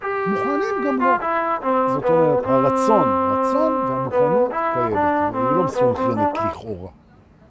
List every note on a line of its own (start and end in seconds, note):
0.02 1.00 G4
1.00 1.20 F4
1.21 1.61 E4
1.61 2.01 C4
2.02 2.43 B3
2.43 4.10 C4
4.10 4.50 B3
4.51 4.91 E4
4.93 5.33 D4
5.33 5.73 C4
5.74 5.94 B3
5.96 6.15 C4
6.15 6.34 D4
6.34 6.54 E4